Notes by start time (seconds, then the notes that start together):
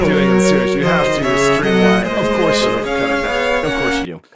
0.00 F#3 F#4 A#4 C#5
0.79 F3 C5 D#5
1.05 D#3
1.22 C#3 G#4 C#5 E5
1.60 F#3 A4 D#5 F#5
2.02 G#3 G#4 C5 D#5
2.84 C#4 C#5 F5
3.26 B3
3.64 A#3 C#4 F#5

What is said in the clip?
only- doing in the series. You have to streamline and Of course sort you of do. cut it down. Of course you do.